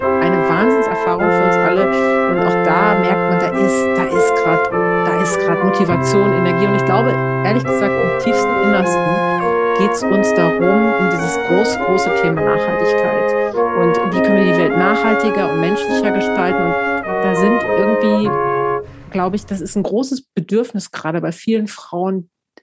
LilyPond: <<
  \new Staff \with { instrumentName = "trumpet" } { \time 4/4 \tempo 4 = 102 c''2 f''4 e''4 | f''2 e''4 f''4 | d''2 c''2~ | c''4 e''4 f''4 gis''4 |
cis''4 dis''4 f''4 fis''4 | f''4 dis''2 cis''4 | dis''4 f''4 gis''4~ gis''16 fis''8. | f''4 dis''2 cis''4 | }
  \new Staff \with { instrumentName = "horn" } { \time 4/4 g'4 a'4 c''2~ | c''1~ | c''4 b'4 g'2~ | g'4 c''2. |
ais'4 gis'2 ais'4 | gis'8 ais'8 c''2 ais'4 | gis'1~ | gis'4 ais'4 c''4 gis'4 | }
  \new Staff \with { instrumentName = "trombone" } { \time 4/4 e'2 a'4 g'4 | a'2 g'4 f'4 | a'4 g'8 f'8 e'2~ | e'4 g'4 c'4 f'4~ |
f'4 dis'4 cis'4. dis'8 | f'8 g'8 gis'2 f'4 | dis'4 cis'2 dis'4 | cis'4 fis'8 f'8 dis'4 f'4 | }
  \new Staff \with { instrumentName = "tuba" } { \time 4/4 c'4 a4 f4 c'4 | f2 c'4 a4 | f4 g4 c2~ | c4 c'8 ais8 gis8 g8 f4 |
ais4 c'4 cis'4 ais8 c'8 | cis'4 gis2 ais4 | c'4 cis'2 c'4 | cis'4 fis4 gis4 cis4 | }
>>